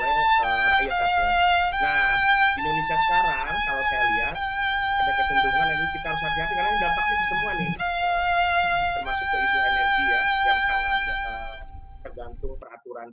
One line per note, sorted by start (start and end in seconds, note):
0.00 0.43 A5
0.43 0.86 G5
0.90 1.72 F5
1.72 2.58 G5
2.58 3.43 A5
3.46 4.31 G#5
4.34 6.04 G5
6.04 7.75 G#5
7.78 9.04 F5
9.04 11.61 G5